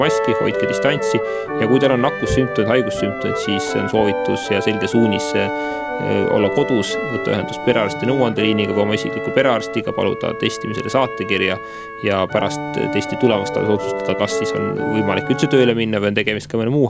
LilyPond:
<<
  \new Staff \with { instrumentName = "trumpet" } { \time 4/4 \tempo 4 = 122 e''2. d''4~ | d''2 e''4 fis''4 | g''2 fis''2~ | fis''4 e''2 fis''4~ |
fis''4 e''2. | cis''1~ | cis''4 fis''2. | e''2 fis''2 | }
  \new Staff \with { instrumentName = "horn" } { \time 4/4 cis''4 d''4 cis''4 a'4 | b'8 c''8 d''4. c''16 b'16 a'4 | b'4 a'2. | b'2 a'2~ |
a'1~ | a'1~ | a'2. b'4~ | b'4 a'2. | }
  \new Staff \with { instrumentName = "trombone" } { \time 4/4 a'4 b'4 a'8 g'8 fis'4 | g'2. fis'8 e'8 | d'4 e'4 d'2~ | d'2 cis'4 d'4~ |
d'4 cis'2. | e'1~ | e'4 d'2.~ | d'4 cis'4 d'4 cis'4 | }
  \new Staff \with { instrumentName = "tuba" } { \time 4/4 a4 g4 a4 d4 | g8 a8 b8 g8 c'8 a8 d'8 c'8 | b4 cis'4 d'4. cis'8 | b8 a8 g4 a8 g8 fis8 e8 |
d4 a2.~ | a1~ | a4 d4 d'8 cis'8 b8 a8 | g4 a4 d2 | }
>>